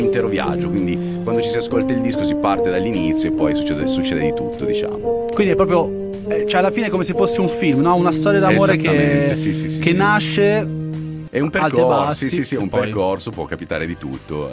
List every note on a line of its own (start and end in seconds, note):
0.00 0.42 G3
0.44 1.28 F3
1.28 1.69 A#3
1.70 2.12 C4
2.12 2.54 D4
2.55 2.95 A#3
2.95 3.36 D#4
3.38 3.80 D4
3.80 4.19 C4
4.19 4.59 A#3
4.59 5.01 G#3
5.03 5.45 A#3
5.45 6.24 G3
6.24 7.07 G#3
7.13 7.95 A#3
7.95 11.28 D#3